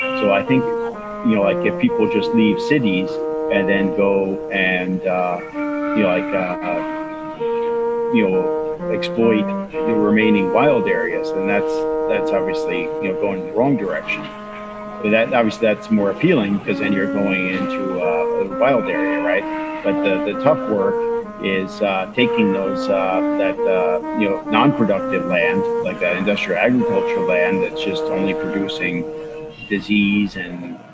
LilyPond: \new Staff \with { instrumentName = "bassoon" } { \time 4/4 \tempo 4 = 65 c'8 ais8 gis8 f8 ais4 dis4~ | dis2 d'4 dis'4 | ais4 dis8 f8 g8 dis8 ais4 | dis2. gis4~ |
gis2 cis'4 c'8 ais8 | c'8 d'8 dis'8 d'8 c'8 ais8 gis4 | ais8 c'8 d'8 ais8 dis'8 d'8 c'8 ais8 | gis4 ais4 dis2 | }